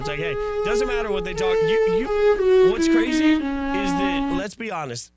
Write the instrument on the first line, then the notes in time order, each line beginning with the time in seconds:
viola
0.00 G#4
1.35 A4
2.05 G#4
2.38 F#4
2.77 E4
3.06 D#4
3.40 C#4